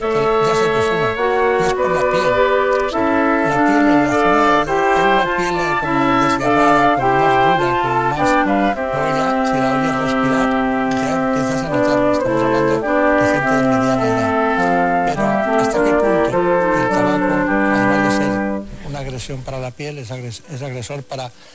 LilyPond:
<<
  \new Staff \with { instrumentName = "flute" } { \time 4/4 \tempo 4 = 103 e''2 fis''4 d''4~ | d''4 e''4 f''2 | g''4 a''2 f''4 | g''4 a''4 g''8 f''8 e''4~ |
e''1 | d''4 c''4 d''4 e''4~ | e''4 f''4 e''4 d''4 | c''4 d''8 c''8 b'2 | }
  \new Staff \with { instrumentName = "oboe" } { \time 4/4 cis''2. b'4~ | b'4 a'2 d''4 | c''4. d''8 e''4 d''4 | c''4. a'8 d''8 b'8 g'4~ |
g'1~ | g'4 a'4 g'2 | a'2 g'4 f'8 g'8 | a'2 g'2 | }
  \new Staff \with { instrumentName = "clarinet" } { \time 4/4 a'2 fis'2 | g'4 e'4 d'4 a'4 | g'4 f'4 e'4 a'4 | g'4 f'4 d'4 c'4~ |
c'1 | d'4 e'4 d'4 c'4~ | c'2 ais8 c'8 d'8 e'8 | f'8 dis'8 d'2. | }
  \new Staff \with { instrumentName = "bassoon" } { \time 4/4 a2 ais4 b4~ | b4 cis'4 d'2 | e'4 f'4 cis'4 d'4 | e'4 f'4 b8 g8 c'4~ |
c'4 c2 c'4 | b4 a4 b4 c'4 | a4 f4 g8 a8 ais4 | f4 fis4 g2 | }
>>